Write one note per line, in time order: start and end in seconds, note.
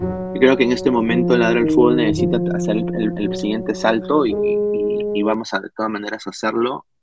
0.00 1.06 F#3
1.06 1.59 F3
1.59 2.13 D#3
2.17 3.21 F3
3.21 4.29 F#3
4.31 5.34 G#3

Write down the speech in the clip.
Yo creo que en este momento Ladra el Fútbol necesita hacer el, siguiente salto y, vamos a de todas maneras hacerlo,